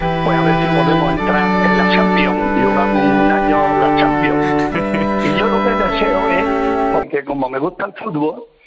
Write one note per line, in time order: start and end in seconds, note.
0.00 1.16 E3
0.00 1.19 E4
0.00 1.17 G4
0.00 1.16 B4
1.16 2.35 F#3
1.16 5.86 D4
1.16 2.94 A4
1.16 2.34 D5
2.35 3.52 G3
2.35 3.50 B4
2.94 4.10 G4
3.50 4.70 D3
3.50 4.68 A4
4.10 4.69 F#4
4.70 5.87 G3
4.70 5.89 B4
4.70 7.03 E5
5.86 7.03 A3
5.86 7.03 C#4
5.86 6.45 A4
6.45 7.03 G4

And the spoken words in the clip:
pues a ver si podemos entrar en la Champions y jugamos un año la Champions. Y yo lo que deseo es, porque como me gusta el fútbol,